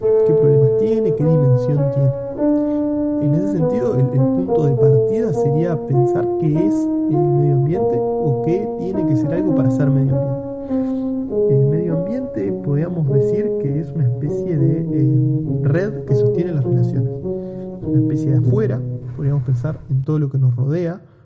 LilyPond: \new Staff \with { instrumentName = "tuba" } { \time 4/4 \tempo 4 = 101 a2 b4 cis'4 | d'2 b4 c'8 ais8 | a4 ais4 f'4 dis'4 | f'4 ais2 dis'8 cis'16 dis'16 |
c'4 cis'4 c'4 gis4 | cis'4 fis4 gis4 cis4 | fis8 e8 dis4 cis4 gis8 fis8 | f8 cis8 fis4 dis4 b,4 | }